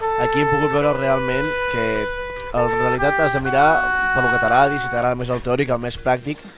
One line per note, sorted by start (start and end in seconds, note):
0.00 0.80 A4
0.80 2.52 B4
2.56 2.98 A4
2.98 3.41 G4
3.44 5.15 F#4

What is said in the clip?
Aquí hem pogut veure realment que en realitat has de mirar per lo que t'agradi, si t'agrada més el teòric, el més pràctic,